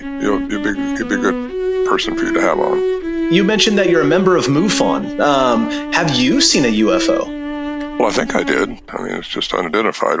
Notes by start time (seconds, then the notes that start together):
0.00 C#4
0.51 D4
0.74 C#4
1.00 B3
1.49 F#4
2.03 E4
2.51 F#4
3.01 E4
3.51 F#4
4.53 C#4
5.01 D4
6.25 E4
6.50 D4
6.76 E4
7.24 D4
8.24 C#4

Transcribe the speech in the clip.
he'll, he'll be he'll be a good person for you to have on. You mentioned that you're a member of MUFON. Um, have you seen a UFO? Well, I think I did. I mean, it's just unidentified.